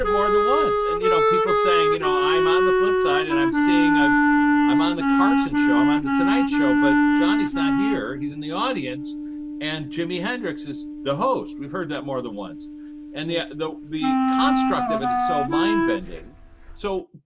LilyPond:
\new Staff \with { instrumentName = "clarinet" } { \time 4/4 \tempo 4 = 120 gis'2 a'4 gis'4 | fis'2~ fis'8 e'8 d'4~ | d'2 cis'4 d'4 | cis'4 d'2 cis'4 |
d'1~ | d'1~ | d'1 | c'4. b16 a16 b4 e'4 | }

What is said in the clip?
it more than once, and you know, people saying, you know, I'm on the flip side, and I'm seeing a, I'm on the Carson show, I'm on the Tonight Show, but Johnny's not here; he's in the audience, and Jimi Hendrix is the host. We've heard that more than once, and the the the construct of it is so mind bending. So,